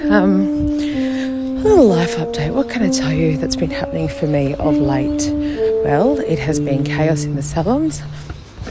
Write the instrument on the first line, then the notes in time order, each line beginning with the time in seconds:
tuba
0.00 D4
0.92 C4
1.86 A#3
2.79 C4
3.67 C#4
4.61 D4
5.54 A3
6.47 D3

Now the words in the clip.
Um, a little life update. What can I tell you that's been happening for me of late? Well, it has been chaos in the salons.